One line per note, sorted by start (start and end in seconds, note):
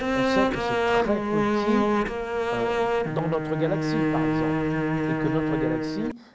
0.00 0.51 C4
0.54 1.04 A#3
1.04 2.06 G#3
2.06 3.05 A#3
3.05 6.10 D#3